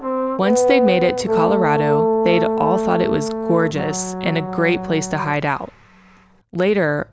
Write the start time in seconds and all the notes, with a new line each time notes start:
0.00 C4
0.40 B3
1.23 A3
3.73 F#3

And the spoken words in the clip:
Once they'd made it to Colorado, they'd all thought it was gorgeous and a great place to hide out. Later,